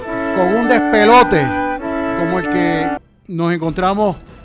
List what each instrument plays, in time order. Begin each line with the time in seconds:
0.00 clarinet E4, oboe A4, flute E5
0.07 bassoon C#4
0.60 bassoon D4, clarinet D4, flute F#5
1.19 bassoon B3, oboe B4, flute G5
1.76 bassoon C#4, clarinet E4, oboe A4, flute E5
2.40 clarinet D4, bassoon D4, flute F#5
2.71 clarinet C#4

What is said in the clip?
con un despelote como el que nos encontramos